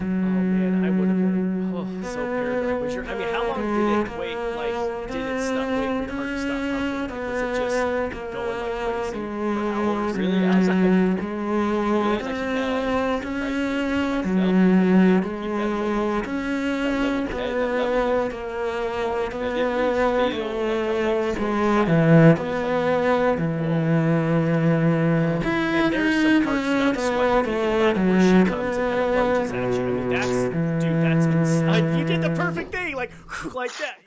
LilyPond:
\new Staff \with { instrumentName = "cello" } { \time 4/4 \tempo 4 = 59 fis2 b4 ais8 gis8 | ais4 c'4 cis'4 b4 | ais4 gis4 fis4 gis4 | c'4 cis'4 fis4 gis4 |
cis'4 b4 ais4 b4 | a4 gis8 e8 b4 e4~ | e4 e'8 dis'8 cis'8 b8 a8 fis8 | b4 b,4 e2 | }